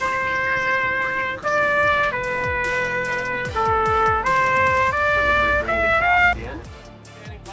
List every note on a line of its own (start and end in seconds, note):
0.00 1.41 C5
1.43 2.11 D5
2.11 3.52 B4
3.54 4.23 A4
4.23 4.92 C5
4.92 5.62 D5
5.67 6.01 E5
6.01 6.33 F5